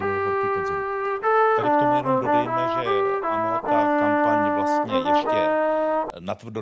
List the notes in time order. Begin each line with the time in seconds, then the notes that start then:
0.00 G4
1.22 A4
1.63 D4
2.03 C4
2.25 D4
2.46 E4
2.85 G4
3.22 E4
3.66 D4
4.88 C4
5.03 D4
5.26 D#4